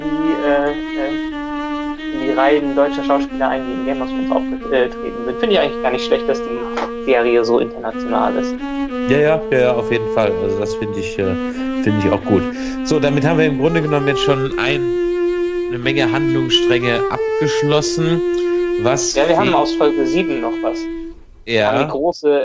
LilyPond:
\new Staff \with { instrumentName = "viola" } { \time 4/4 \tempo 4 = 91 d'4 dis'4 d'4 dis'4 | cis'4 c'2 ais4~ | ais1 | b4 cis'8 b8 a2~ |
a4 b8 c'8 d'8 b8 c'4~ | c'8. gis'16 g'4 f'2 | e'4 f'8 g'8 a'4 f'4~ | f'4 e'2. | }